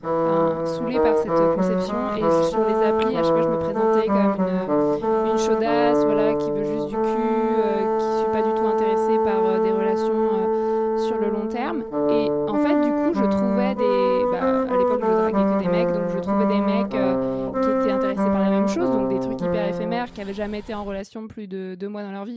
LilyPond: \new Staff \with { instrumentName = "bassoon" } { \time 4/4 \tempo 4 = 96 e4. dis8 e8 fis8 gis8 e8 | a4 e4 a8 g8 fis8 d8 | a4 d2 a4~ | a1~ |
a2. d4 | d'4 g4 b4 c'8 b8 | a8 g8 f4 g4 c4 | c'4 g4 c4 f4 | }